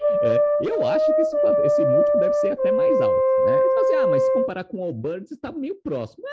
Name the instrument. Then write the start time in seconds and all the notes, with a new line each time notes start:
horn
0.00 D5
0.68 D#5
1.32 D5
2.57 C5